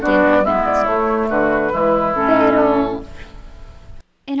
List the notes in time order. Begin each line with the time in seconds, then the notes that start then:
0.00 B3 D4 F#4 D5
0.43 G#3 B3 E4 E5
0.65 D5
0.85 A3 C#5
1.29 D3 F#4 B4
1.70 E3 G#3 E4
2.14 A2 C#4 A4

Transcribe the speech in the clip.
quien realmente soy. Pero en